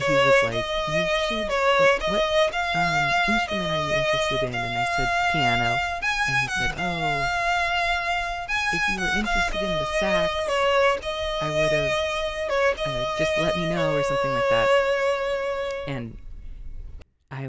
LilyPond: \new Staff \with { instrumentName = "violin" } { \time 4/4 \tempo 4 = 120 cis''4 dis''2 cis''4 | dis''4 f''2 dis''4~ | dis''4 f''2. | gis''4 fis''8 f''2~ f''8~ |
f''4 gis''4 fis''8 f''8 dis''4~ | dis''4 cis''4 dis''2~ | dis''4 cis''8 dis''2 cis''8~ | cis''1 | }